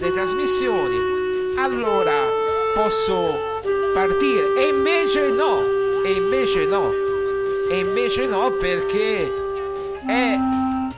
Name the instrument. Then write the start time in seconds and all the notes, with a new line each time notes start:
clarinet
0.00 F#4
1.81 A4
3.63 G4
10.01 C4